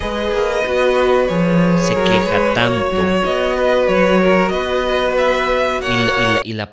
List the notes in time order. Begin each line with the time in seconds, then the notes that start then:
0.00 G#3 G#4 B4 D#5
0.31 A#3
0.65 B3 F#4
1.27 F3 G#4 C#5
1.94 F#3 A#4
2.25 G#3 B4
2.58 A#3 F#4 C#5
2.91 F#3
3.24 B3 D#5
3.56 B4
3.87 F#3 C#5
4.21 A#4
4.49 B3 B4 D#5
5.17 E5
5.79 A#3 C#5 F#5